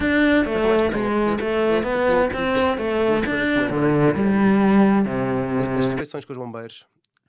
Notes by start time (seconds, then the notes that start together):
0.00 D4
0.45 A3
0.92 G#3
1.40 A3
1.83 B3
2.33 C4
2.77 A3
3.26 D4
3.70 D3
4.14 G3
5.05 C3